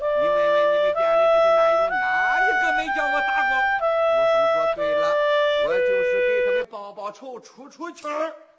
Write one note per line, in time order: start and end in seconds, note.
0.00 0.94 D5
0.94 1.89 E5
1.89 2.84 F#5
2.85 3.80 G5
3.80 4.75 E5
4.77 5.68 D5
5.68 6.64 B4